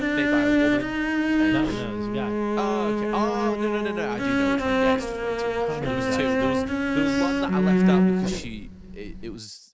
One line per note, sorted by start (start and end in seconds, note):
0.00 0.80 D4
0.80 1.64 D#4
1.70 4.19 G#3
4.19 4.59 C#4
4.59 4.99 C4
4.99 5.82 A#3
5.85 6.67 C4
6.67 7.48 C#4
7.48 8.31 F#3